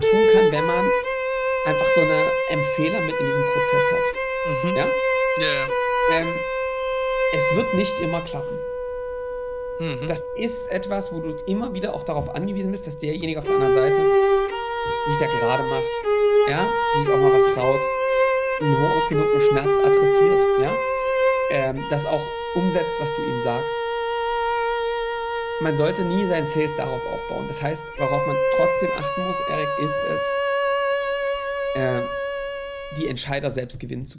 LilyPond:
\new Staff \with { instrumentName = "violin" } { \time 4/4 \tempo 4 = 58 a'8 b'8 c''2 b'4 | c''4. b'8 c''2 | b'1~ | b'4 g'4 ais'4. gis'8 |
ais'8 g'8 c''4 ais'8 gis'8 g'4 | c''4 ais'2.~ | ais'2. c''4 | cis''1 | }